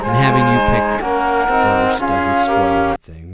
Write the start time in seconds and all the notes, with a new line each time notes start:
0.00 G#3 F4 C5 G#5
0.54 D#4
1.00 A#3 C#4 A#4 F#5
1.48 C4 D#4
1.98 C#4 F4 G#4 F5
2.47 G4 A#4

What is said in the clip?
and having you pick first doesn't spoil anything.